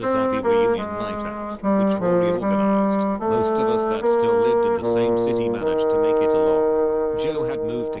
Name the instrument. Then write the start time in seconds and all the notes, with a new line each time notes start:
bassoon
0.01 C4
0.43 A#3
0.76 G#3
1.62 G3
1.99 F3
2.40 G3
3.19 A3
4.00 A#3
4.80 A#2
5.59 D#3